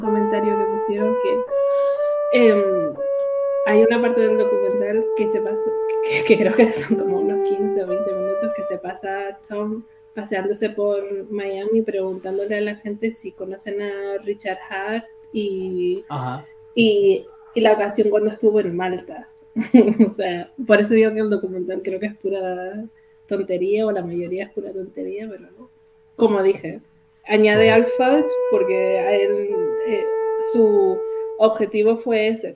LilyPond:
\new Staff \with { instrumentName = "horn" } { \time 4/4 \tempo 4 = 61 a'4 b'8 cis''8 d''4 cis''4 | b'4 a'2 g'4 | d''4 a'2.~ | a'1~ |
a'1~ | a'1~ | a'1 | b'2 a'2 | }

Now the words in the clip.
comentario que pusieron que em, hay una parte del documental que se pasa, que, creo que son como unos 15 o 20 minutos, que se pasa Tom paseándose por Miami preguntándole a la gente si conocen a Richard Hart y, y, y la ocasión cuando estuvo en Malta. o sea, por eso digo que el documental creo que es pura tontería o la mayoría es pura tontería, pero no. Como dije, añade al porque eh, su objetivo fue ese,